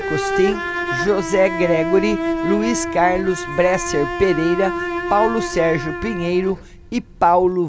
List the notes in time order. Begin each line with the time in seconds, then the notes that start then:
0.00 G4
0.52 F4
1.08 E4
3.24 F4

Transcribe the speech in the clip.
Costin, José Gregory, Luiz Carlos Bresser Pereira, Paulo Sérgio Pinheiro e Paulo